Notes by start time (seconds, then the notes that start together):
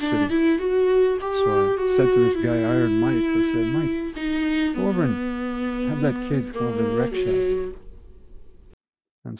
0.00 D4
0.29 E4
0.58 F#4
1.21 G4
1.77 F#4
2.34 E4
4.16 D#4
4.74 B3
6.54 A#3
7.12 F#3